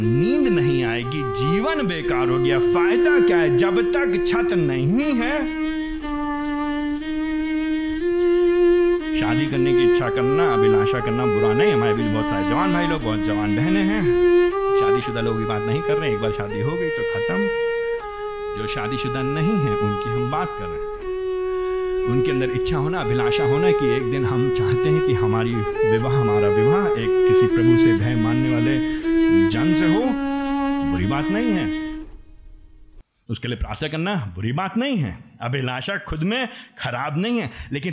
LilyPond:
\new Staff \with { instrumentName = "viola" } { \time 4/4 \tempo 4 = 60 f'4 g'4 f'2~ | f'4 dis'4 d'4 dis'4 | f'4 dis'8 f'8 g'4 gis'4 | d'4 dis'4 f'8 g'8 gis'4~ |
gis'8 ais'4. gis'2~ | gis'4 fis'2 gis'4 | fis'4. gis'16 a'16 gis'4 fis'8 e'8 | dis'4 e'8 dis'8 cis'4 dis'4 | }